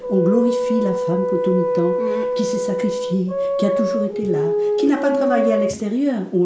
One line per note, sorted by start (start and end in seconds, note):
0.00 3.27 B4
3.27 4.09 C#5
4.09 4.92 G#4
4.93 5.73 C#5